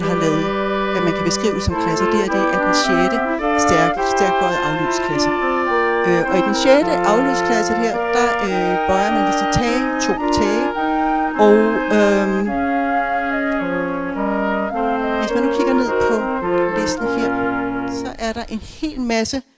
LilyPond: <<
  \new Staff \with { instrumentName = "flute" } { \time 4/4 \tempo 4 = 106 d''2. c''4 | d''4 e''4 f''4 g''4 | a''2 g''2 | f''2. g''4~ |
g''4 gis''4 ais''8 gis''8 g''4 | gis''2 f''4. dis''8 | cis''4 dis''4 f''8 dis''8 cis''4 | c''2 ais'2 | }
  \new Staff \with { instrumentName = "oboe" } { \time 4/4 b'2. a'4 | g'2 d''4 c''4~ | c''4 d''2 c''8 ais'8 | a'2 d''4 dis''4~ |
dis''2 ais'2 | c''2 gis'2~ | gis'4 ais'4 c''4. ais'8~ | ais'4 a'4 f'2 | }
  \new Staff \with { instrumentName = "clarinet" } { \time 4/4 g'2. e'8 f'8 | e'8 d'8 c'8 b16 e'16 a'4 g'4 | f'2. e'4 | f'2 ais'2~ |
ais'4 dis'4 f'4 dis'4~ | dis'2 cis'2~ | cis'2 c'4 cis'8 f'8 | fis'8 c'8 f'8 dis'8 cis'2 | }
  \new Staff \with { instrumentName = "bassoon" } { \time 4/4 g2. a4 | b4 c'4 d'4 e'4 | f'8 e'8 d'8 c'8 ais4 c'4 | f2 ais4 dis'4 |
d'4 c'4 d'4 dis'4 | c'4 gis4 cis'2 | f4 g4 a4 ais4 | dis4 f4 ais,2 | }
>>